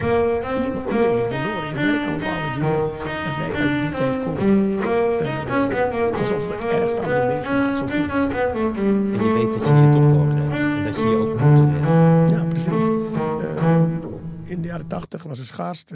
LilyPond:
\new Staff \with { instrumentName = "double bass" } { \time 4/4 \tempo 4 = 137 ais4 c'4 ais4 dis'4 | d'4 dis'4 dis4 dis'4 | d'4 c'4 g4 ais4 | dis'8 cis'8 b8 ais8 gis4 ais4 |
b4 cis'4 d'8 cis'8 b8 a8 | g4 a4 d2 | d'4 a4 d4 e4~ | e4 a4 dis4 e4 | }